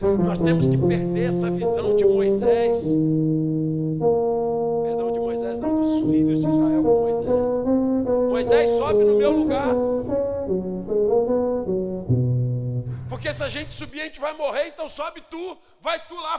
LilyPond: \new Staff \with { instrumentName = "tuba" } { \time 4/4 \tempo 4 = 149 g8 f8 e8 c8 f2 | ais8 gis8 g4 ais4 dis4~ | dis2 ais2~ | ais2 dis'4 dis4 |
dis'4 ais4 b4 c'4 | b4 ais4 gis4 dis'8 cis'8 | b4 cis'4 fis4 gis8 ais8 | b4 fis4 b,2 | }